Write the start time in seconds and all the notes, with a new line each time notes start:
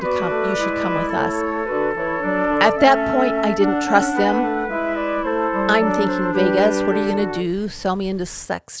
0.00 B3 F#4 B4 D5
0.28 A3
0.56 G#3 E4
1.08 A3 A4 C#5
1.65 D3 F#4 B4
1.94 E3 E4 C#5
2.18 F#3 D4 D5
2.48 D3
2.74 A3 C#4 E5
3.57 D4 F#5
3.85 C#4
4.14 B3 B4
4.41 A3
4.68 G#3 E4 E5
4.96 D5
5.23 A3 A4 C5
5.53 G3
5.77 F#3 D4 D5
6.07 C5
6.32 G3 G4 B4
6.88 D3 A4
7.17 F#4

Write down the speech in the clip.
to come. You should come with us." At that point, I didn't trust them. I'm thinking Vegas, what are you going to do? Sell me into sex